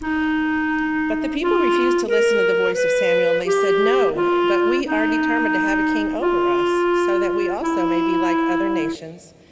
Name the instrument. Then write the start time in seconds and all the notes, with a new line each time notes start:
clarinet
0.01 D#4
1.41 F4
2.06 A#4
2.74 B4
3.45 G4
4.14 F4
4.84 D#4
6.18 F4
7.60 E4